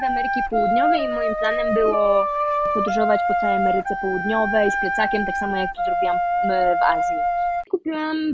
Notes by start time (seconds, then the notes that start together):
0.00 G5
0.52 F5
0.97 D#5
1.91 D5
2.87 F5
3.84 G5
5.76 F5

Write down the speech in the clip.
do Ameryki Południowej i moim planem było podróżować po całej Ameryce Południowej z plecakiem, tak samo jak to zrobiłam w Azji. Kupiłam